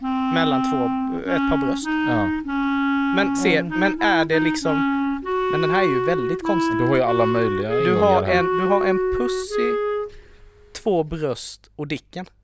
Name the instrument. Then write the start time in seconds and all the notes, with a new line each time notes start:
clarinet
0.00 C4
1.23 C#4
1.81 D#4
2.44 C#4
3.67 D#4
3.96 E4
4.27 D#4
4.60 C#4
5.22 F#4
6.40 E4
7.03 F#4
7.66 G#4
8.25 F#4
9.47 G#4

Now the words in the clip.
mellan två, ett par bröst. Ja. Men se, Ja. men är det liksom, men den här är ju väldigt konstig. Du har ju alla möjliga Du ingångar har här. en, du har en pussy, två bröst och dicken.